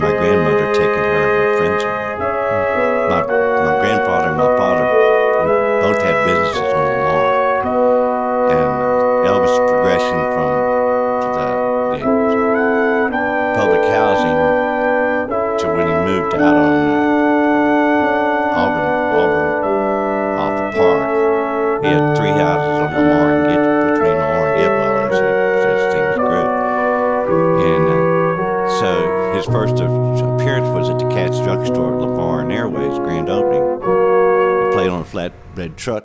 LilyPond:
<<
  \new Staff \with { instrumentName = "trumpet" } { \time 4/4 \tempo 4 = 55 dis''2 e''4 fis''4 | dis''4 e''4 cis''4 dis''4~ | dis''2. e''8 fis''8 | g''2 e''4 fis''4~ |
fis''2 e''2 | fis''2 e''4 fis''4 | d''4 cis''2 b'4~ | b'2. cis''4 | }
  \new Staff \with { instrumentName = "horn" } { \time 4/4 c''2 cis''2 | b'2 cis''4 b'4~ | b'2. a'4 | b'2 a'2~ |
a'4 b'2 a'4~ | a'4 d''4 cis''2~ | cis''8 b'4. ais'4 fis'4~ | fis'2 f'4 fis'4 | }
  \new Staff \with { instrumentName = "trombone" } { \time 4/4 gis'2. fis'4~ | fis'4 gis'4 fis'2~ | fis'2. e'4 | d'2 e'4 d'4~ |
d'2. cis'4 | d'4 a'2 ais'4 | fis'4 g'4 fis'8 e'8 dis'4~ | dis'2 cis'8 b8 ais4 | }
  \new Staff \with { instrumentName = "tuba" } { \time 4/4 gis2 cis'8 b8 ais4 | b8 a8 gis4 ais4 b4~ | b2. c'4 | b8 a8 b4 cis'4 d'4~ |
d'8 cis'8 b8 a8 g4 a4 | d4 d'4 a8 g8 fis4 | b4 e4 fis4 b,4~ | b,4 b4 gis4 fis4 | }
>>